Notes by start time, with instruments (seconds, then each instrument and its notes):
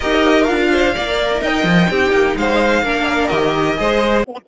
0.00 cello D#4, viola G4, violin A#4 D#5
0.43 cello D4, viola F4, violin F5
0.71 violin C5
0.94 cello A#3, viola A#4, violin D5
1.41 cello D#4, violin D#5 G5
1.63 cello F3
1.90 cello C4, viola D#4, violin G4
2.11 cello A#3
2.36 cello G#3, violin C5 F5
2.82 cello A#3, viola D4, violin A#4
3.27 cello D#3, viola G4, violin D#5
3.76 cello G#3, viola G#4, violin C5